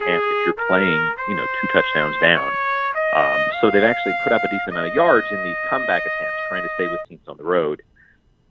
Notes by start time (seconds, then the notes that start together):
0.00 G#4
0.57 A#4
1.17 C5
2.34 C#5
2.94 D#5
3.51 F5
4.70 D#5